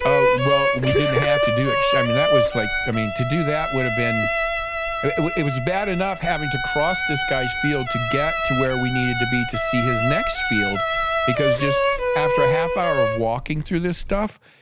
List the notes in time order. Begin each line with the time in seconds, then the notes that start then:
0.00 B4
0.37 C#5
0.83 D5
1.64 C#5
2.06 D5
2.51 F#5
2.93 E5
6.22 F#5
7.85 E5
8.69 F#5
9.52 E5
10.34 F#5
10.74 E5
11.35 D5
11.59 C#5
11.98 B4
12.81 C#5